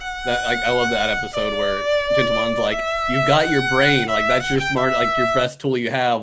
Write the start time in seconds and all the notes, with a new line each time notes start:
0.00 F#5
1.33 D5
2.71 E5
3.39 F#5
4.08 E5
4.39 F#5
4.59 G5
4.76 E5